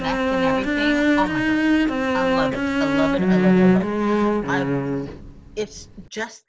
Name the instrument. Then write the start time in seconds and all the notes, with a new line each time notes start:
cello
0.00 C4
0.64 D4
1.26 D#4
1.88 C4
2.55 C#4
3.18 F#3
3.82 G#3
4.43 C#3